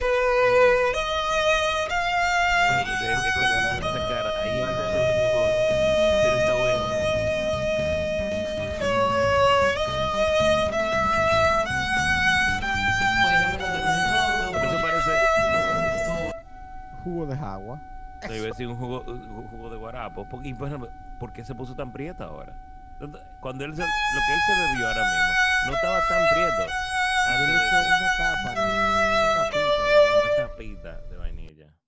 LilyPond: \new Staff \with { instrumentName = "violin" } { \time 4/4 \tempo 4 = 63 b'4 dis''4 f''4 fis''4 | dis''1~ | dis''4~ dis''16 cis''4 dis''4 e''8.~ | e''16 fis''4 g''4 fis''4 e''8.~ |
e''4~ e''16 fis''2~ fis''8.~ | fis''1~ | fis''4 gis''4 fis''4 e''4 | fis''2 e''4 d''4 | }